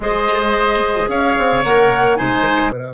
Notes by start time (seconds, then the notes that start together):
0.00 G#3 G#4 C5 D#5
1.08 C#4 C#5 F5
1.38 C4
1.63 A#3 A#4 F#5
2.16 G#3 D#4 C5 G#5